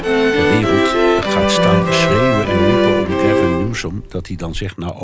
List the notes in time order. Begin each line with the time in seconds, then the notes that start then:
0.00 A3 C4 A4 F#5
0.32 B3 D4
0.62 C4 E4 G4 E5
0.91 F4 A4
1.22 G3 G4 B4 D5
1.56 F3
1.84 E3 C5 E5
2.16 C3
2.44 G3 F4 B4 D5
3.06 C3 E4 G4 C5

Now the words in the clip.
wereld gaat staan schreeuwen en roepen om Gavin Newsom, dat hij dan zegt: Nou, oké